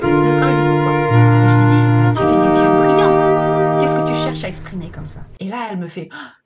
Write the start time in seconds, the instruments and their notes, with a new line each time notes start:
0.00 tuba D3, clarinet F4, trumpet F4, violin A#4
1.09 tuba A#2, clarinet D4
2.15 tuba D#3, clarinet A#3, trumpet D#4, violin G4